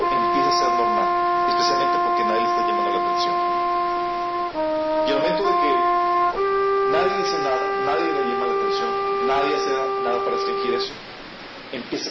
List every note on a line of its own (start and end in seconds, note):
0.00 4.53 F4
4.53 5.43 D#4
5.43 6.33 F4
6.35 10.90 G4